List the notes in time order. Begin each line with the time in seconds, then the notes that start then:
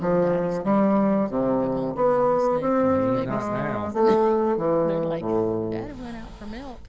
0.00 F3
0.64 G3
1.29 C3
1.95 B3
2.60 C4
3.28 G#3
3.93 A3
4.57 E3
5.19 A2